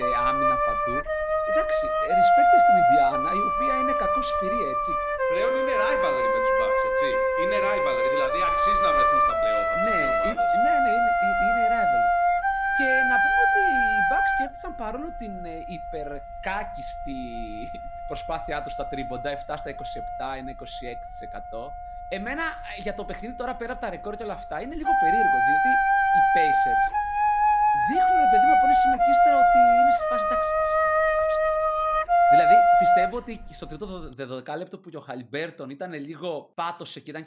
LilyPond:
\new Staff \with { instrumentName = "flute" } { \time 4/4 \tempo 4 = 58 d''4 dis''4 f''4 d''4~ | d''4 c''2. | d''4 e''4 f''2 | g''2 f''2~ |
f''1~ | f''1 | g''2 gis''4 fis''4 | f''4 dis''2 f''4 | }